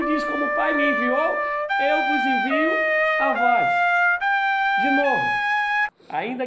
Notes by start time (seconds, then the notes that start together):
0.00 D5
1.68 G5
2.49 D#5
3.35 F5
4.20 G5
5.03 G#5